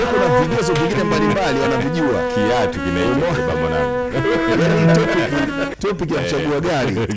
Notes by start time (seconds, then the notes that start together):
0.00 B3
0.46 A#3
0.93 G#3
1.36 A#3
1.82 B3
2.75 C#4
3.20 B3
4.13 E4
4.58 E3
5.03 E4
5.29 D#4
5.48 C#4